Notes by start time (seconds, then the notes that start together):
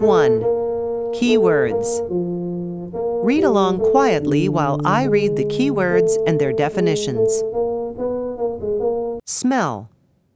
0.00 A3
0.41 A#3
1.27 A3
1.70 A#3
2.08 F3
2.93 A#3
3.36 G3
3.78 A3
4.19 D3
5.02 G#3
5.89 A3
6.73 G#3
7.14 A3
7.53 A#3
7.97 B3
8.37 A#3
8.61 G#3
8.79 A#3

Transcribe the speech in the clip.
1. Keywords. Read along quietly while I read the keywords and their definitions. Smell,